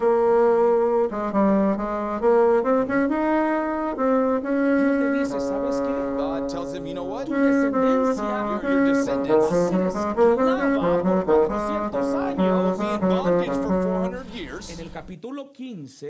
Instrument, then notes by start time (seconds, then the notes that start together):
bassoon
0.00 A#3
1.10 G#3
1.32 G3
1.76 G#3
2.21 A#3
2.63 C4
2.87 C#4
3.08 D#4
3.97 C4
4.42 C#4
5.28 C#3
7.28 C#4
7.71 C4
8.16 G#3
8.61 C#4
9.05 C#3
9.27 D#3
9.49 F3
9.71 F#3
9.93 G#3
10.15 A#3
10.36 C4
10.57 C#4
10.80 F3
11.03 F#3
11.26 D#3
11.48 G#3
11.91 C#3
12.36 F#3
12.77 G#3
13.00 F#3
13.23 F3
13.45 C#3
13.67 F#3